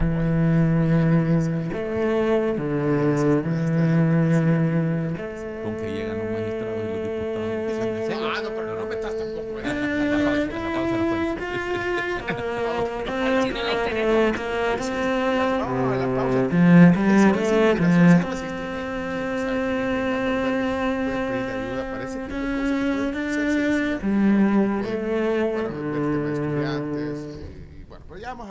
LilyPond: \new Staff \with { instrumentName = "cello" } { \time 4/4 \tempo 4 = 70 e2 a4 d4 | e2 a2~ | a2.~ a16 d'8.~ | d'16 e'4 f'4 ais4 c'8 ais16~ |
ais16 a8 ais8 c'4 c4 f8 g16~ | g16 a8 f8 c'2~ c'8.~ | c'2 cis'4 d'4 | g4 a4 d2 | }